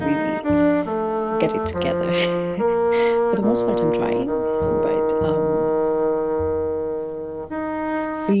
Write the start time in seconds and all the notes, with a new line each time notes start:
0.00 D#4
0.43 D4
0.85 A3
1.72 F3
2.58 A#3
3.40 A#2
4.26 D#3
7.49 D#4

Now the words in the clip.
really get it together. For the most part, I'm trying, but um, we